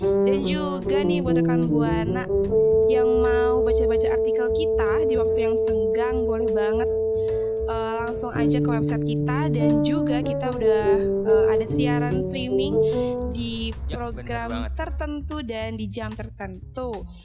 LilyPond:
\new Staff \with { instrumentName = "tuba" } { \time 4/4 \tempo 4 = 144 g4 fis4 g8 f8 e4 | d8 e8 fis8 g8 a2~ | a1~ | a1~ |
a1 | d2. d'4~ | d'8 cis'8 b8 a8 g4 a4 | d4 fis4 g8 a8 b4 | }